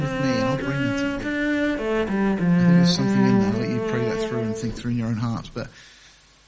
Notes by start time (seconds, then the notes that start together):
0.00 C4
0.61 C#4
1.22 D4
1.78 A3
2.08 G3
2.39 F3
2.95 G3
3.52 A3